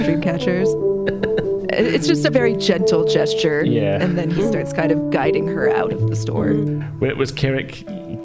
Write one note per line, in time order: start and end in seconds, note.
0.00 0.20 D4
0.21 0.39 C#4
0.39 0.58 B3
0.58 0.78 A3
0.80 1.20 G3
1.21 1.41 A3
1.42 1.60 G3
1.60 1.80 F#3
1.80 1.99 E3
1.99 2.39 D3
2.39 2.79 G3
2.79 3.58 A3
3.58 4.38 D3
4.40 4.79 C#4
4.79 5.19 D4
5.23 5.60 G3
5.60 5.98 A3
5.98 6.38 A2
6.40 6.80 D3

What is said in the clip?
dream catchers. It- It's just a very gentle gesture. Yeah. And then he mm. starts kind of guiding her out of the store. Mm-hmm. Wa- Was Kirik